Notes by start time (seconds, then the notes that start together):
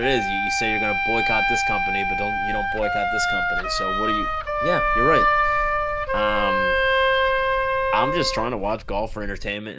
0.00 G5
2.82 F5
3.62 D#5
4.45 D5
6.07 C5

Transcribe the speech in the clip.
it is you, you say you're going to boycott this company but don't you don't boycott this company so what do you yeah you're right um I'm just trying to watch golf for entertainment